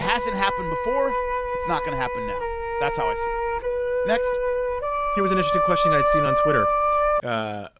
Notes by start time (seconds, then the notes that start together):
0.00 B4
2.39 A#4
3.62 B4
4.81 D5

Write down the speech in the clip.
hasn't happened before, it's not going to happen now. That's how I see it. Next. Here was an interesting question I'd seen on Twitter. Uh,